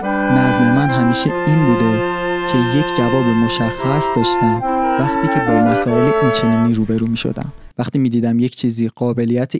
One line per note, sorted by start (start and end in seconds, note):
0.00 0.83 G3
0.00 0.85 D4
0.00 0.86 B4
0.00 1.26 G5
0.85 1.26 C4
0.85 1.27 E4
0.85 4.82 C5
1.26 3.76 F3
1.26 3.77 F4
1.26 3.76 A5
3.77 4.19 E4
3.77 4.18 G4
3.77 4.16 A#5
4.16 4.60 F4
4.16 4.61 F4
4.16 4.58 A5
4.59 5.03 C4
4.59 5.45 E4
4.59 5.01 G5
4.82 5.03 A#4
5.01 5.44 C#4
5.01 5.64 A4
5.01 5.22 A5
5.26 5.45 G5
5.45 5.86 D4
5.45 5.65 F4
5.45 5.86 F5
5.64 5.87 G4
5.64 5.85 B4
5.86 6.70 A3
5.86 6.71 A4
5.86 6.69 C#5
5.86 6.71 E5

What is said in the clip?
نظم من همیشه این بوده که یک جواب مشخص داشتم وقتی که با مسائل این چنینی روبرو می شدم وقتی می دیدم یک چیزی قابلیت